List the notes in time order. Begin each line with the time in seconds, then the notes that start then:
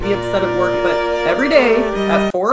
0.00 A#2 F4 A#4 D5
0.79 A#3
1.54 A3 G4
1.94 G3 D#5